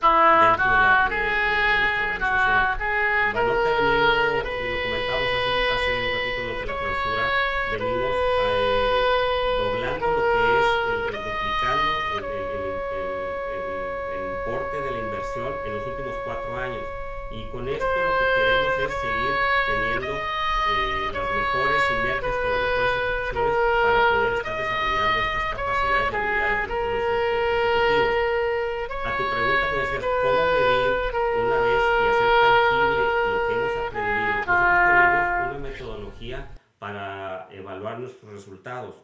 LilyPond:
\new Staff \with { instrumentName = "oboe" } { \time 4/4 \tempo 4 = 54 e'8 fis'8 gis'4 fis'8 gis'8 ais'4 | b'2 cis''4 b'4~ | b'4 ais'4 dis''4 cis''4~ | cis''1 |
c''4 cis''4 dis''4 cis''4 | b'4 ais'4 dis''4 cis''8 gis'8 | ais'2 cis''4 b'4 | ais'2~ ais'8 gis'8 f'4 | }